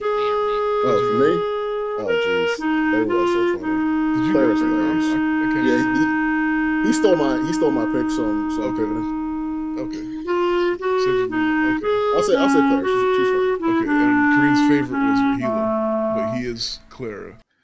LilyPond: \new Staff \with { instrumentName = "clarinet" } { \time 4/4 \tempo 4 = 117 gis'1 | ais'4 dis'4 f'4 dis'4~ | dis'1~ | dis'1~ |
dis'1 | f'4 fis'4 dis'4 gis'4 | cis'4 fis'4. e'8 d'4~ | d'4 cis'4 a2 | }